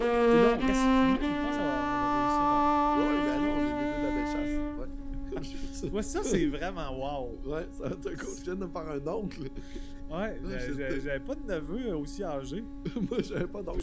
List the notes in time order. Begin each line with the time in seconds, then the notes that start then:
0.00 A#3
0.59 C4
1.21 D4
4.79 C#4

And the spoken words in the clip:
là, on reste flou, mais je pense Ouais. qu'on va, réussir à. Ouais, ouais, ben non, on est les deux de la belle chasse. Ouais. Ouais, ça, c'est vraiment wow. ouais, ça va être cool. Je viens de me faire un oncle. Ouais, j'a- j'avais pas de neveu aussi âgé. Moi, j'avais pas d'oncle.